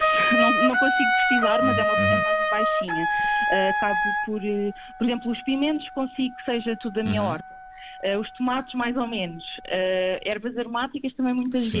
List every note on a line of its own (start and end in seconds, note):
0.00 0.71 D#5
0.72 1.42 F#5
1.42 2.84 D#5
2.87 4.29 G#5
4.29 10.35 F#5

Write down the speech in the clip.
não, não consigo precisar, mas é uma uhum. porcentagem baixinha. Uh, acabo por, uh, por exemplo, os pimentos consigo que seja tudo da minha uhum. horta. Os tomates, mais ou menos. ervas aromáticas também muitas Sim.